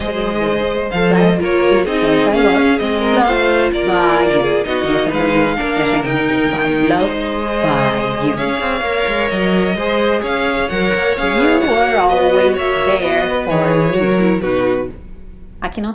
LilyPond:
<<
  \new Staff \with { instrumentName = "violin" } { \time 4/4 \tempo 4 = 129 dis''2 f''8 dis''8 cis''4 | dis''4 f''4 dis''4 f''4 | d''2 dis''4 f''4~ | f''4 g''2 dis''4~ |
dis''2 f''2 | dis''2 f''4 fis''4 | f''4 fis''4 dis''4 e''4 | dis''4 cis''2 b'4 | }
  \new Staff \with { instrumentName = "violin" } { \time 4/4 c''2. ais'4 | gis'2~ gis'8 ais'8 c''4 | ais'4. gis'8 fis'4 b'4 | ais'2. c''4~ |
c''2 cis''2~ | cis''4 c''4 cis''2~ | cis''2 b'4 cis''4 | b'2 ais'4 fis'4 | }
  \new Staff \with { instrumentName = "viola" } { \time 4/4 gis'2 a'4 f'4 | dis'4 cis'4 c'4 f'4~ | f'2 dis'2 | d'4 dis'2. |
gis'2. ais'4~ | ais'4 gis'2 ais'4 | gis'4 fis'2.~ | fis'4 gis'4 fis'8 e'8 dis'4 | }
  \new Staff \with { instrumentName = "cello" } { \time 4/4 gis2 f4 ais4 | c'4 cis'4 gis4 a4 | ais2 b8 ais8 gis4 | ais4 dis'4 dis4 gis4~ |
gis2 cis'8 c'8 ais8 gis8 | fis4 gis4 cis'4 fis8 ais8 | cis'8 b8 ais4 b4 ais4 | b4 e4 fis4 b,4 | }
>>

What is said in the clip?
cheguei no B do because. Blessed because I was loved by you. Ia fazer o D, já cheguei no B do by. Loved by you. You were always there for me. Aqui não